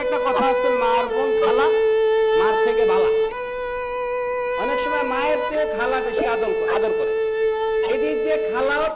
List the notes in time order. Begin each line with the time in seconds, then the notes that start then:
0.00 B4
1.09 A4
3.31 B4
5.54 A4